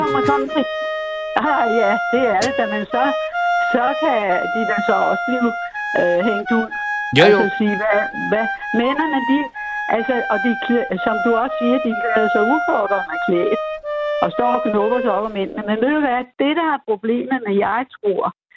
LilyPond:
\new Staff \with { instrumentName = "clarinet" } { \time 4/4 \tempo 4 = 126 gis'4 dis''2 f''4~ | f''4 cis''4 dis''4 f''4 | dis''4 f''2. | gis''4 f''8 fis''8 gis''4 g''4 |
gis''8 g''8 gis''8 g''8 gis''8 c'''16 gis''16 ais''4 | gis''4 g''2 f''4 | dis''4 f''2 g''8 f''8 | dis''4 d''4 dis''4 c''4 | }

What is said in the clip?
kommer sådan. Ah, ja, det er det, da, men så, så kan de da så også blive øh, hængt ud. Jo, jo. Altså sige, hvad, hvad mændene, de, Altså, og de, som du også siger, de klæder sig udfordrende klædt og står og knupper sig op om mændene. Men ved du hvad, det der er problemet med, jeg tror,